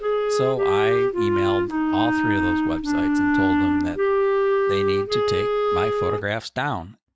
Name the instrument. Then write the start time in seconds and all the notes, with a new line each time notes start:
clarinet
0.00 G#4
0.56 G4
1.12 F4
1.67 D#4
2.81 D4
3.95 G4
5.06 G#4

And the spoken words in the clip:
So I emailed all three of those websites and told them that they need to take my photographs down.